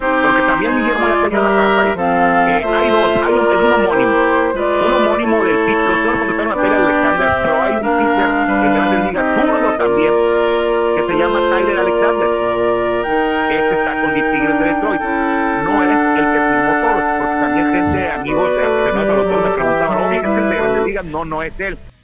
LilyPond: <<
  \new Staff \with { instrumentName = "flute" } { \time 4/4 \tempo 4 = 92 c''4. d''8 e''4 f''4 | e''4 d''4 c''4 d''4 | cis''2 d''4 e''4 | f''2 dis''4 d''4~ |
d''4 c''4 d''2 | g''1 | fis''1 | d''2 e''2 | }
  \new Staff \with { instrumentName = "oboe" } { \time 4/4 g'4 gis'4 ais'4 a'4 | c''4 ais'4 g'4 b'4 | a'2 g'2 | ais'4 b'4 g'8 a'8 ais'4~ |
ais'4 c''4 ais'2~ | ais'2. a'4~ | a'1 | b'4. a'8 g'8 a'8 b'4 | }
  \new Staff \with { instrumentName = "clarinet" } { \time 4/4 dis'4. f'8 g'4 c'4 | f'2 e'4 f'4 | e'2 d'4 c'4 | d'2 dis'4 f'4~ |
f'1 | dis'2. e'4 | d'1 | fis'4 g'4. fis'8 e'8 fis'8 | }
  \new Staff \with { instrumentName = "bassoon" } { \time 4/4 c'4 gis4 g4 f4 | a4 ais2 gis4 | a2 b4 c'4 | ais8 gis8 g4 c'4 ais4~ |
ais4 a4 ais4 ais,4 | dis2 d'4 cis'4 | d'1 | b8 a8 g8 fis8 e8 fis8 g8 a8 | }
>>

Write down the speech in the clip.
Porque también Guillermo ya cayó en la trampa ahí. Eh, hay dos, hay un, es un homónimo. Un homónimo del pitch. Los dos contrataron a Tyler Alexander, pero hay un pitcher en Grandes Ligas zurdo también que se llama Tyler Alexander. Este está con The Tigres de Detroit. No es el que firmó Toros, porque también gente, amigos eh, aficionados a los Toros me preguntaban, oye, ¿es el de Grandes Ligas? No, no es él.